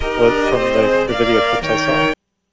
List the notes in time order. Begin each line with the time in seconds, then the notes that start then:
0.00 D#4 G4 A#4 D#5
0.26 D4
0.54 C4 C5
0.81 G#4
1.07 A#3 A#4 D5 F5
1.61 D#3 C#5 G5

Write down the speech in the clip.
From the the video clips I saw.